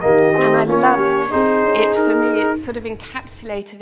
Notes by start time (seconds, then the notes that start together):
0.00 D#3 A#3 G4 D#5
0.35 C4
0.66 A#3 C#4 F4 C#5
0.96 G4
1.30 C4 D#4 G#4 C5
1.62 C#4
1.93 D#4 A#4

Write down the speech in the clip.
And I love it for me, it's sort of encapsulated